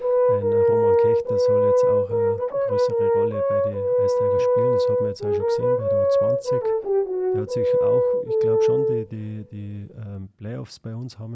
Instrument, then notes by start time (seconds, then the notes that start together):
horn
0.00 B4
0.41 A#4
1.25 B4
2.09 A#4
2.38 B4
2.51 C#5
2.69 B4
2.89 A#4
3.30 C#5
3.72 B4
5.20 G#4
5.39 A#4
5.59 B4
5.78 C#5
6.44 B4
6.62 A4
6.84 G4
7.05 F#4
7.47 B4
8.26 A4